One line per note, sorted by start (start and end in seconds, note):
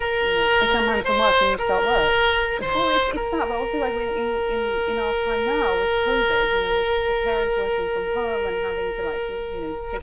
0.00 1.04 A#4
1.04 1.57 C5
1.58 2.61 A#4
2.61 3.13 C5
3.15 10.00 A#4